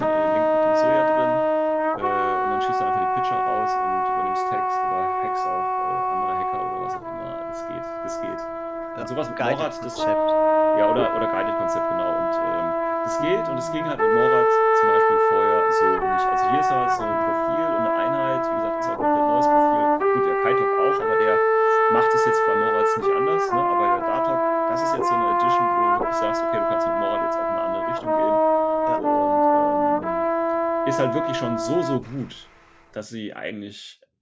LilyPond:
\new Staff \with { instrumentName = "trombone" } { \time 4/4 \tempo 4 = 60 dis'2 fis'2~ | fis'2. e'4~ | e'2 dis'4 e'4~ | e'2 a'2 |
fis'4 e'2 d'4 | g'4 a'2 g'8 f'8 | e'4 f'4 e'2 | dis'4 d'4 e'2 | }